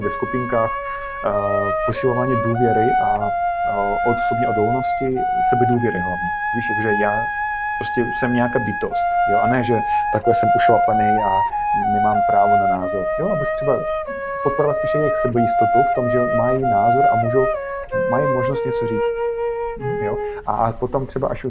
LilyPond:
\new Staff \with { instrumentName = "flute" } { \time 4/4 \tempo 4 = 94 cis''2 dis''4 cis''4 | fis''4 f''2. | fis''4 gis''2.~ | gis''2 f''4 gis''4 |
f''4 fis''8 ais''8 gis''8 fis''8 f''4 | dis''2 cis''4 dis''4 | f''4 dis''4 f''4 dis''8 cis''8 | c''4 ais'2 gis'4 | }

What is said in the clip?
ve skupinkách, uh, posilování důvěry a osobní odolnosti, sebedůvěry hlavně. Víš, že já prostě jsem nějaká bytost. Jo? A ne, že takhle jsem ušlapaný a nemám právo na názor. Jo? Abych třeba podporovat spíše jejich sebejistotu v tom, že mají názor a můžou, mají možnost něco říct. Mm-hmm. Jo? A, a potom třeba, až